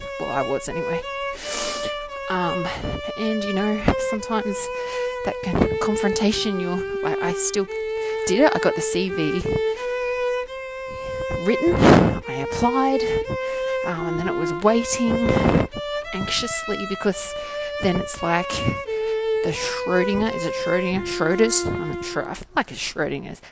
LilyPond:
\new Staff \with { instrumentName = "violin" } { \time 4/4 \tempo 4 = 86 cis''4 b'8 cis''8 d''4 cis''4 | d''4. c''8 b'2 | a'4 g'2 a'4~ | a'4 g'8 a'8 b'4 c''4~ |
c''4. ais'4 a'8 c''4 | f'4 c''4. d''8 e''4~ | e''8 d''4. cis''4 a'4 | b'4 c''4 f'2 | }